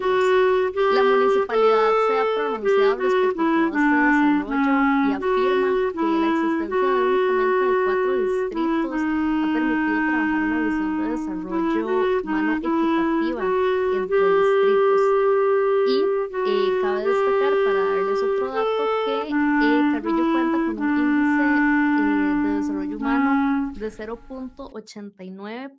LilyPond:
\new Staff \with { instrumentName = "clarinet" } { \time 4/4 \tempo 4 = 81 fis'4 g'4 a'4. g'8 | fis'8 e'8 d'4 cis'4 fis'4 | e'4 fis'2~ fis'8 e'8 | dis'2.~ dis'8 e'8 |
fis'8 dis'8 e'4 fis'4 g'4~ | g'2 fis'4 g'4~ | g'4 a'4 d'4 e'4 | d'2. cis'4 | }